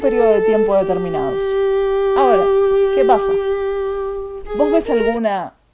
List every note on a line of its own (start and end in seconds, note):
0.00 0.71 A4
0.71 4.41 G4
4.45 4.82 G#4
4.85 5.18 A#4